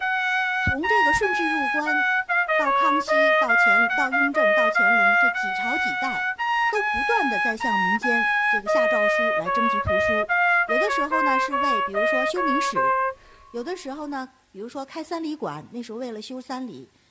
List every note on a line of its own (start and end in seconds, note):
0.00 0.79 F#5
0.82 1.21 A#5
1.21 1.83 G#5
1.85 2.26 F#5
2.28 2.47 F5
2.47 2.64 D#5
2.64 3.05 C#5
3.07 3.48 D#5
3.48 3.89 F5
3.89 4.09 F#5
4.11 4.32 F5
4.34 4.74 D#5
4.74 5.33 F5
5.33 6.36 F#5
6.37 6.73 A#5
6.73 7.56 G#5
7.59 8.00 A#5
8.01 8.63 G#5
8.65 9.44 D#5
9.44 9.86 C#5
9.86 10.27 D#5
10.28 10.68 F5
10.68 10.87 D#5
10.87 11.08 C#5
11.10 11.50 C5
11.50 11.91 C#5
11.93 12.35 D#5
12.36 12.75 C#5
12.75 13.16 C5